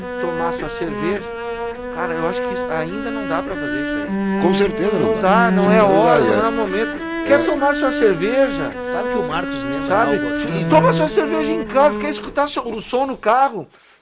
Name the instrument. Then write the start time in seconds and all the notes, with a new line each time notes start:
cello
0.00 B3
0.61 A#3
0.87 G#3
1.17 A#3
1.75 B3
2.89 C#4
3.53 D4
4.07 G3
4.67 A3
5.26 F#3
5.83 B3
6.38 C#4
6.68 D4
6.98 E4
7.56 D4
8.13 C#4
8.72 B3
9.32 C#4
9.90 D4
10.49 E3
11.08 A3
11.66 G#3